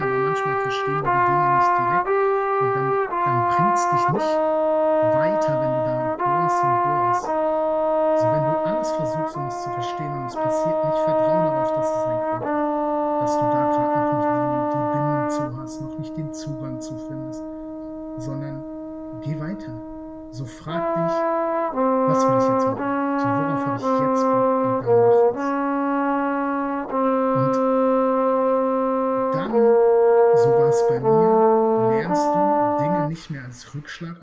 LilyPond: \new Staff \with { instrumentName = "trombone" } { \time 4/4 \tempo 4 = 58 g'4 f'4 g'4 f'4 | dis'2 f'4 dis'4~ | dis'4 f'4 dis'2 | d'2. dis'4~ |
dis'1 | e'4 c'4 cis'4 c'4 | ais8 cis'4. c'2~ | c'8 ais4. a4 d'4 | }